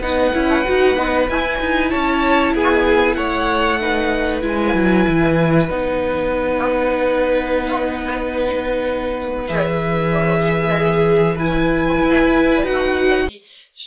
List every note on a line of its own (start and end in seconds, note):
0.00 0.32 B3
0.00 0.33 D#4
0.00 1.90 B4
0.00 1.29 F#5
0.33 0.65 C#4
0.33 0.64 E4
0.64 0.96 D#4
0.64 0.96 F#4
0.96 1.28 B3
0.96 1.27 D#4
1.28 1.60 E4
1.28 3.80 E4
1.28 1.90 G#5
1.60 1.91 D#4
1.90 2.54 C#4
1.90 2.53 C#5
1.90 2.53 A5
2.54 3.17 B3
2.54 3.17 G#4
2.54 3.14 G#5
3.14 4.42 A3
3.14 3.80 C#5
3.14 4.40 F#5
3.80 4.41 D#4
3.80 10.75 B4
4.41 4.74 G#3
4.41 5.67 E4
4.41 5.69 G#5
4.74 5.05 F#3
5.07 5.69 E3
5.69 9.48 B3
5.69 9.48 D#4
5.69 9.47 F#5
9.47 12.01 E3
9.47 11.38 G#4
9.47 11.37 E5
10.76 11.35 G#4
11.35 12.64 E4
11.35 13.25 B4
11.35 12.65 G#5
12.01 12.63 E4
12.63 13.26 D#4
12.63 13.27 F#4
12.63 13.28 F#5